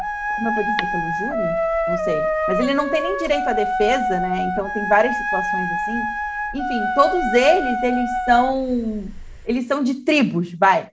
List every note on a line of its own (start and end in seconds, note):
0.00 1.30 G#5
1.30 1.96 E5
1.96 2.62 D#5
2.62 3.28 C#5
3.30 4.60 F#5
4.60 6.57 G#5
6.57 8.54 F#5